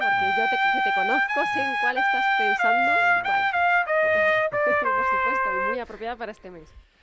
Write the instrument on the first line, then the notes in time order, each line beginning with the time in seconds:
trumpet
0.00 G5
1.28 G#5
1.95 G5
2.58 F5
3.23 G5
3.52 F5
3.86 D#5
4.52 D5
4.84 C5